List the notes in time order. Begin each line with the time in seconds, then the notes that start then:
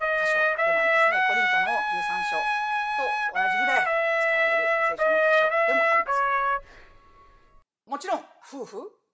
0.00 D#5
0.57 E5
1.12 F#5
1.66 G#5
3.34 F#5
3.85 E5
4.98 D#5
5.50 E5
6.06 C#5